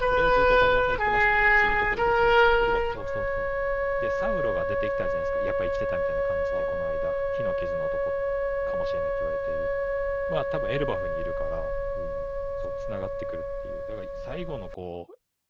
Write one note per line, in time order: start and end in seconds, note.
0.00 0.98 B4
0.98 1.97 G#4
1.97 2.95 A#4
2.95 14.74 C#5